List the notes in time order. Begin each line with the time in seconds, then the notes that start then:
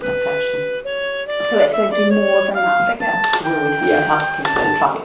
0.01 B4
0.85 C#5
1.27 D5
1.72 E5
1.91 D5
2.10 C#5
2.53 F5
2.99 A5
3.42 G5
4.44 A5